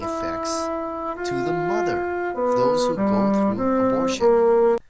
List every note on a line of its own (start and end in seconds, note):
0.00 1.16 E4
1.16 2.34 F4
2.34 2.94 B3
2.96 3.56 G3
3.56 4.16 C4
4.19 4.78 A#3